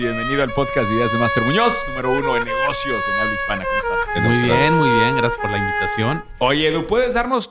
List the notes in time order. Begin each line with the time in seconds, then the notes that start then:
0.00 D#5
0.47 C#5
2.02 B4
2.21 A#4
2.46 C5
2.70 C#5
3.62 C5
3.83 A#4
4.06 G#4
4.50 A#4
5.38 G#4